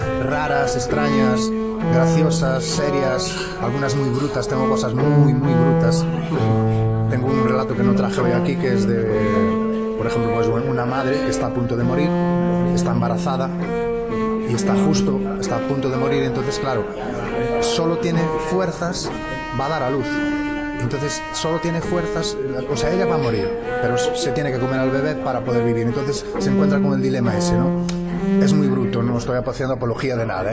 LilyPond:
\new Staff \with { instrumentName = "double bass" } { \time 4/4 \tempo 4 = 66 c'8 b8 a4 e4 fis4 | gis4 a8 d8 e4 a,4 | a8 g8 f8 g8 a4 ais4 | c'4 f2 ais8 a8 |
g4 c'8 ais8 gis4 ais4 | dis4 dis'4 d'4 dis'4 | gis4 ais4 b4 c'4 | ais8 gis8 g4 f4 g4 | }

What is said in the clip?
raras, extrañas, graciosas, serias, algunas muy brutas, tengo cosas muy, muy brutas. Tengo un relato que no traje hoy aquí, que es de, por ejemplo, pues una madre que está a punto de morir, está embarazada y está justo, está a punto de morir, entonces claro, solo tiene fuerzas, va a dar a luz. Entonces solo tiene fuerzas, o sea, ella va a morir, pero se tiene que comer al bebé para poder vivir. Entonces se encuentra con el dilema ese, ¿no? es muy bruto, no estoy haciendo apología de nada.